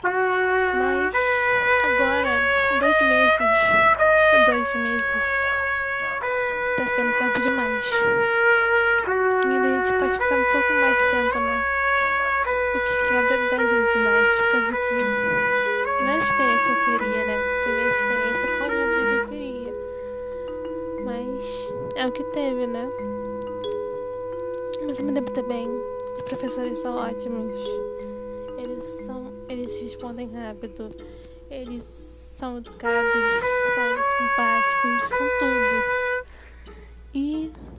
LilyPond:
\new Staff \with { instrumentName = "trumpet" } { \time 4/4 \tempo 4 = 53 fis'4 b'4 cis''8 dis''8 e''8 dis''8 | cis''4. b'4. ais'4 | fis'4 b'4 cis''4 b'4 | ais'4 b'4 cis''4 b'4~ |
b'8 ais'8 b'2.~ | b'1~ | b'1~ | b'4 ais'8 b'8 cis''4 b'4 | }